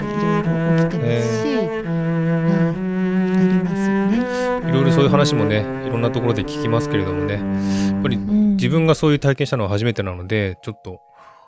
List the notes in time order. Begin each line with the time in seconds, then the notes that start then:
0.00 G#3
0.44 E3
0.92 A3
1.83 E3
2.73 F#3
3.66 G3
4.16 B3
4.62 E3
5.07 D3
5.53 C3
6.42 D3
7.34 G2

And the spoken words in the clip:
いろいろ起きてますし、はい。ありますよね。いろいろそういう話もね、いろんなところで聞きますけれどもね、やっぱりうん、自分がそういう体験したのは初めてなので、ちょっと、